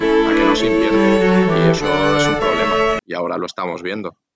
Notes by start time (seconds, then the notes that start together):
0.00 A3 C#4 E4 A4
0.29 D4 B4
0.58 E4 A4 C#5
0.90 G3
1.19 F#3 F#4
1.46 E3 G4
1.79 D3 A4 D5 F#5
2.38 A3 C#5 E5